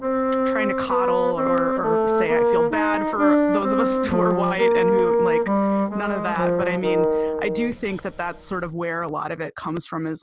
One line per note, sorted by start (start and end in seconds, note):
0.00 0.87 C4
0.87 1.32 B3
1.36 1.81 C4
1.81 2.27 A3
2.27 2.70 A#3
2.70 3.15 D#4
3.17 3.62 D4
3.62 4.07 C4
4.10 4.55 F3
4.57 5.45 A#3
5.45 5.89 G3
5.89 6.35 G#3
6.36 6.80 F3
6.80 7.71 D#3